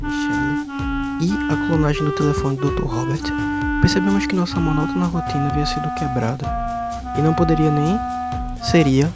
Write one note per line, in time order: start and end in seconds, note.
0.01 0.65 D4
0.65 1.26 C#4
1.26 1.90 D4
1.91 2.55 G4
2.55 2.86 F#4
2.86 3.18 E4
3.19 4.46 D4
4.46 5.09 C#4
5.11 6.38 B3
6.40 7.02 A#3
7.02 8.58 B3
8.58 8.90 A#3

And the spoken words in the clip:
Michelle, e a clonagem do telefone do Dr. Robert, percebemos que nossa monótona rotina havia sido quebrada e não poderia nem seria